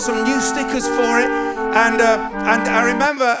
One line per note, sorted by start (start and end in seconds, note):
0.00 0.79 A3
0.00 0.78 C4
0.00 0.76 F#4
0.00 0.77 A4
0.78 1.54 A#3
0.78 1.54 D4
0.78 1.54 G4
0.78 1.55 G4
1.54 2.30 A3
1.54 2.31 C4
1.54 2.30 F#4
1.54 2.29 A4
2.29 3.06 G3
2.29 3.06 D4
2.29 3.06 G4
2.29 3.05 A#4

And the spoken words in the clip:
some new stickers for it. And uh, and I remember